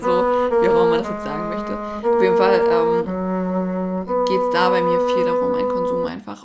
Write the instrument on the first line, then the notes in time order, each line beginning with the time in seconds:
bassoon
0.01 B3
0.50 A#3
1.02 G#3
2.02 A#3
3.05 F#3
4.05 B3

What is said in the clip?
so, wie auch immer man das jetzt sagen möchte. Auf jeden Fall ähm, geht es da bei mir viel darum, einen Konsum einfach